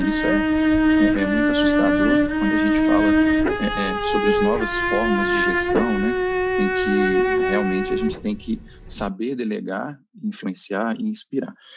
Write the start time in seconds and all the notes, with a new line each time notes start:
0.00 D#4
1.16 D4
2.29 D#4
3.47 G#4
4.59 F4
5.77 F#4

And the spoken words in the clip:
Isso é, é, é, muito assustador quando a gente fala é, é, sobre as novas formas de gestão, né? em que realmente a gente tem que saber delegar, influenciar e inspirar.